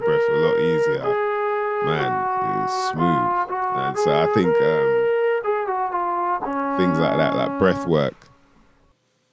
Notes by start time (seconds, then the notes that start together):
0.00 A#4
1.03 G#4
1.98 F#4
2.98 F4
3.48 F#4
3.95 G#4
4.43 A#4
5.43 G#4
5.67 F#4
5.91 F4
6.44 C#4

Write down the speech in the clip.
breath a lot easier, man, it's smooth. And so I think um, things like that, like breath work,